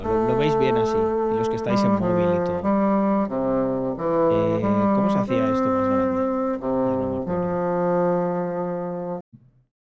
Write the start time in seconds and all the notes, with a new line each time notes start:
0.02 A3
1.67 G3
2.00 F3
2.62 G3
3.28 C3
3.97 E3
4.61 G3
5.26 C4
6.60 C3
7.25 F3